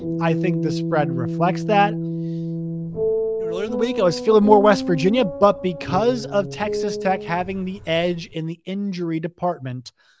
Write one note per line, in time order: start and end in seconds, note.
0.00 2.93 E3
2.94 3.68 A3
3.68 4.41 B3
4.43 5.13 C4
5.13 5.86 C#4
5.87 6.60 C#3
6.61 7.34 G#3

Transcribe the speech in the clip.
I think the spread reflects that. Earlier in the week, I was feeling more West Virginia, but because of Texas Tech having the edge in the injury department,